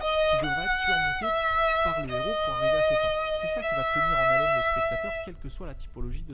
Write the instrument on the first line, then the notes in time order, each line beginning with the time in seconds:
violin
0.00 D#5
0.43 F#5
1.22 E5
2.09 D#5
3.62 E5